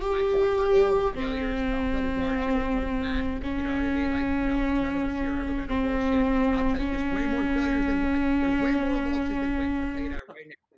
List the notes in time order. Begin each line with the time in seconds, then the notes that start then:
0.00 G4
1.14 C4
3.42 C#4
5.68 C4
6.78 C#4